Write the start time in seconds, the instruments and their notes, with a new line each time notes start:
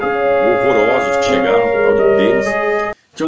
0.00 tuba C#4, trombone G#4, horn C#5, trumpet F5
1.27 tuba C4
1.46 tuba A#3, trombone A#4
1.72 tuba G#3
1.98 tuba G3, trumpet D#5
2.44 tuba G#3, trombone G#4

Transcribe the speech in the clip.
horrorosos que chegaram, tal de Denis. Tinha